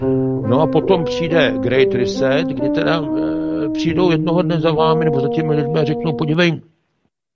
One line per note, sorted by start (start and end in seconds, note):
0.00 0.42 C3
0.43 0.86 C4
0.88 1.29 B3
1.29 1.72 C4
1.74 2.14 G3
2.14 2.57 C4
2.58 3.02 D4
3.02 3.88 D#4
3.88 4.75 D#3
4.75 6.35 A#3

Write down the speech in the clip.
No a potom přijde Great Reset, kdy teda e, přijdou jednoho dne za vámi nebo za těmi lidmi a řeknou, podívej,